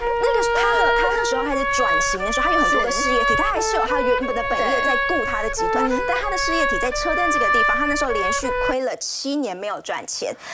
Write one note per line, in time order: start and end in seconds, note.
0.00 1.50 A#4
1.50 2.18 C#5
2.18 2.86 D5
2.86 3.53 C#5
3.54 3.87 A4
3.88 4.21 B4
4.21 5.56 C#5
5.56 5.89 A4
5.89 6.22 B4
6.22 6.89 C#5
6.90 8.07 D5
8.07 8.41 C#5
8.42 8.74 B4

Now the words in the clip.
那个他的他那时候开始转型的时候，他有很多个事业体，他还是有他原本的本业在雇他的集团，但他的事业体在车灯这个地方，他那时候连续亏了七年没有赚钱。